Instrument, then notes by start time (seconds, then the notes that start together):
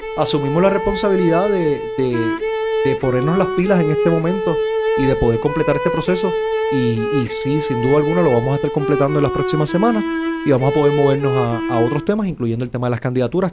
violin
0.00 A4
2.11 E4
2.39 A4
3.02 F#4
3.64 G#4
4.24 A4
5.45 B4
6.05 A4
6.95 G#4
7.27 A4
8.77 G4
9.07 F#4
9.67 E4
10.59 A4
11.19 G#4
11.50 E4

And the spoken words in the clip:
asumimos la responsabilidad de, de, de ponernos las pilas en este momento y de poder completar este proceso. Y, y sí, sin duda alguna lo vamos a estar completando en las próximas semanas y vamos a poder movernos a, a otros temas, incluyendo el tema de las candidaturas,